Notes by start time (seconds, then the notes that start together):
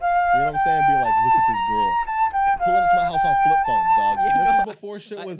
0.00 F5
0.52 G5
1.04 A5
1.53 A#5
2.05 A5
2.32 G5
2.59 F5
3.12 G5
3.63 A5
4.15 G5